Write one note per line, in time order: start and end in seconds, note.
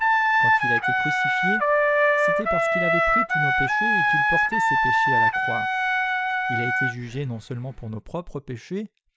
0.00 0.59 A5
0.59 0.80 G#5
0.82 1.60 F#5
1.60 2.42 D5
2.45 3.27 E5
3.29 3.68 F#5
3.68 4.50 G#5
4.51 5.32 A5
5.32 6.97 F#5